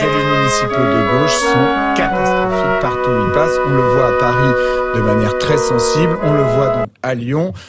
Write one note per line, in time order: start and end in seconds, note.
0.00 0.70 G#3
0.00 1.41 G#4
0.00 0.67 C5
0.00 0.69 D#5
0.68 1.05 C#4
0.68 2.10 C#5
0.68 1.40 E5
1.05 1.40 B3
1.41 1.74 A#3
1.41 2.11 C#4
1.41 2.49 F#5
1.74 2.09 G#3
2.09 2.80 F#3
2.09 6.18 F#4
2.09 2.46 B4
2.49 2.82 A#4
2.49 2.83 E5
2.81 5.45 B3
2.81 6.85 B4
2.81 6.18 D#5
5.46 6.16 A#3
6.16 6.85 G#3
6.16 6.85 G#4
6.16 6.85 E5